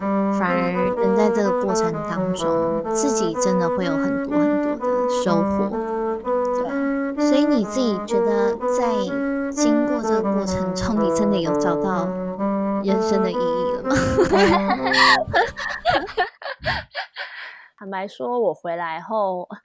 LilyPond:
\new Staff \with { instrumentName = "bassoon" } { \time 4/4 \tempo 4 = 126 g4 c'8 b8 ais4 b8 a8 | gis8 fis8 e4 a4 b4 | cis'4 d'4 b4 g4 | a4 b4 cis'4 d'4 |
gis4 ais4 b4 cis'4 | d'4 a8 g8 fis4 e4 | d4 fis4 g4 a4 | b4 c'4 g4 c4 | }